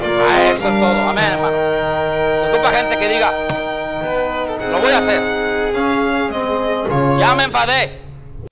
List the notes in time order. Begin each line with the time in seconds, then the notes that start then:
0.00 A#3 F4 D5
0.30 G#3 C4 D#5
0.59 G3 D4 A#4 F5
1.16 D#3 D#4 G5
4.01 B3 B4
4.47 A4
4.58 C4 G#4 F#5
5.73 C#4 F5
6.29 G#3 C4 D#5
6.88 C#3 F4 C#5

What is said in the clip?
Ah, eso es todo. Amén, hermanos. Se ocupa gente que diga, lo voy a hacer. Ya me enfadé